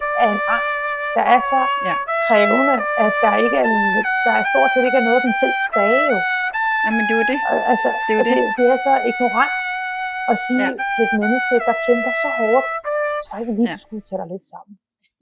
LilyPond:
\new Staff \with { instrumentName = "trumpet" } { \time 4/4 \tempo 4 = 145 d''2. cis''4~ | cis''4 e''4.~ e''16 d''4~ d''16~ | d''8. a''4 fis''4 g''4 fis''16~ | fis''8. g''4 e''4 fis''4 a''16~ |
a''8. gis''4 a''2~ a''16~ | a''8. fis''2.~ fis''16~ | fis''2 g''4 fis''4 | e''2. d''4 | }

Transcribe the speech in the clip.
af en angst, der er så ja. krævende, at der ikke er, der er stort set ikke er noget af dem selv tilbage jo. Jamen, det var det. Og, altså, Det er og det. det, det er så ignorant at sige Ja. til et menneske, der kæmper så hårdt, jeg tror ikke lige, Ja. du skulle tage dig lidt sammen.